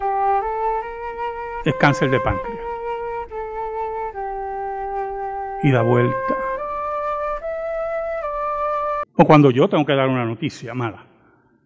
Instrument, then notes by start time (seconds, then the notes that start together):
flute
0.00 G4
0.41 A4
0.81 A#4
1.65 C5
2.43 A#4
3.30 A4
4.12 G4
5.75 C5
6.57 D5
7.40 E5
8.22 D5